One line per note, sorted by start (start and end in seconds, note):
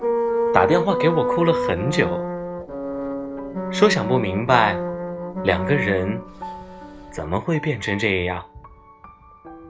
0.00 0.85 A#3
0.85 1.74 B3
1.74 2.63 F3
2.67 3.53 C#3
3.53 4.43 F#3
4.46 5.34 F3
5.34 6.23 F#3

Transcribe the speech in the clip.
打电话给我哭了很久，说想不明白，两个人怎么会变成这样。